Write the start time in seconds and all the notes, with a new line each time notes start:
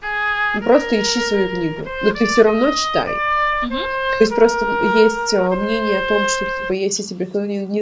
0.02 G#4
0.60 A#4
1.85 C5
2.14 D5
2.45 D#5
3.06 D5
3.70 C5
4.30 A#4
5.50 C5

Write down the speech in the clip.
ну, просто ищи свою книгу, но ты все равно читай. Угу. То есть просто есть э, мнение о том, что типа если тебе что-то не, не